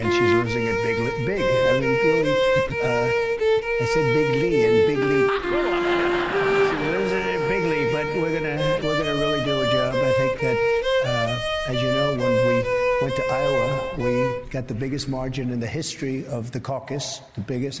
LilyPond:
\new Staff \with { instrumentName = "violin" } { \time 4/4 \tempo 4 = 133 f'4 ais'2 c''4 | ais'4 c''4 ais'4. a'8 | ais'2 a'4 g'4 | f'2 g'4 ais'4~ |
ais'2. c''8 d''8 | dis''4 d''4 c''4 ais'4 | c''8 d''8 dis''4 d''4 c''4 | b'4 c''2 b'4 | }